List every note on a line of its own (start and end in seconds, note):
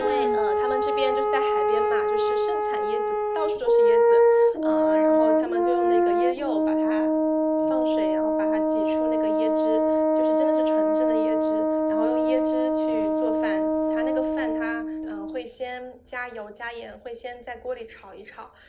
0.00 3.60 G#4
3.64 4.55 A#4
4.55 5.45 D#4
5.45 6.36 F4
6.37 15.46 D#4